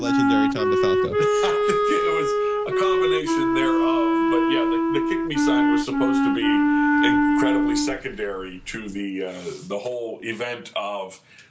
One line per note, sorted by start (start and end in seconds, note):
0.00 0.53 C#4
0.54 1.07 F#4
1.09 2.67 G#4
2.67 3.20 F#4
3.24 5.30 E4
5.30 5.83 D4
5.88 6.38 C#4
6.38 7.97 D4